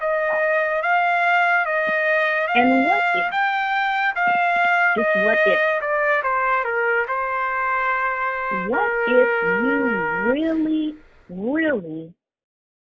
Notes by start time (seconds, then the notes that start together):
0.00 D#5
0.82 F5
1.65 D#5
2.47 F5
3.31 G5
4.15 F5
4.97 D#5
5.81 D5
6.23 C5
6.64 A#4
7.07 C5
8.72 A#4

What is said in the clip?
And what if, just what if, what if you really, really